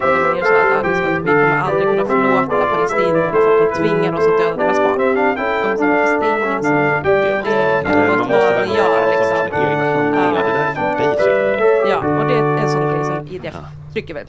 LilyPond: <<
  \new Staff \with { instrumentName = "trumpet" } { \time 4/4 \tempo 4 = 145 e''4 f''4 g''4 f''4 | d''4 e''4 d''4 e''8 d''8 | c''4 b'4 c''4 d''4 | e''8 f''8 g''4 f''4 e''4 |
f''4 g''4 a''4 f''4 | g''4 a''2 fis''4~ | fis''8 g''8 a''4 g''8 fis''8 e''4~ | e''4 d''2. | }
  \new Staff \with { instrumentName = "horn" } { \time 4/4 c''2. a'4 | b'8 a'16 b'16 g'8 fis'8 gis'8 a'8 b'4 | a'4 gis'4 a'4 g'4~ | g'4 a'2.~ |
a'4 d''4 cis''4 a'4 | d''4 cis''2 a'4~ | a'2 d''2 | cis''4 a'2. | }
  \new Staff \with { instrumentName = "trombone" } { \time 4/4 g'4 a'4 g'4 a'4 | g'4 c'4 f'4 e'4~ | e'2. d'4 | c'8 d'8 e'4 d'4. cis'8 |
d'4 g'4 e'4 d'8 f'8 | ais'4 e'2 d'4~ | d'4 e'4 d'4 b'4 | a'8 g'8 fis'2. | }
  \new Staff \with { instrumentName = "tuba" } { \time 4/4 c'8 b8 a8 g8 f8 e8 d4 | g4 c'4 b8 a8 gis8 e8 | a4 e4 a4 b4 | c'4 cis'4 d'4 a4 |
d4 g4 a4 d'4 | ais4 a2 d4 | d'4 cis'4 b8 a8 g4 | a4 d2. | }
>>